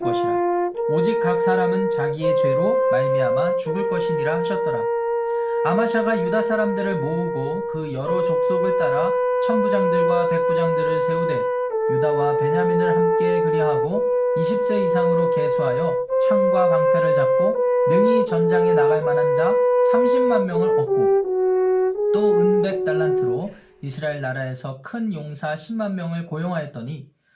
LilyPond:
\new Staff \with { instrumentName = "horn" } { \time 4/4 \tempo 4 = 82 f'4 ais'2 c''4~ | c''4 ais'2.~ | ais'2. b'4~ | b'1 |
a'2. b'4~ | b'2 c''2 | b'4 a'4 b'2 | a'8 g'8 fis'4 gis'4 fis'4 | }